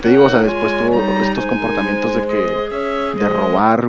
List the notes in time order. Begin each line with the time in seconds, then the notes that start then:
0.00 A#3 C#4 C#5 F#5
0.24 D#4
0.45 G#3 F4 G#5
0.92 G3 D#4 A#5
1.36 G#3 C5 G#5
1.59 A#4
1.83 C5
2.26 G#4 D#5
2.70 C#4 C#5 E5
3.16 G#3 C5 D#5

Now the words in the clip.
te digo, o sea, después tuvo estos comportamientos de que de robar,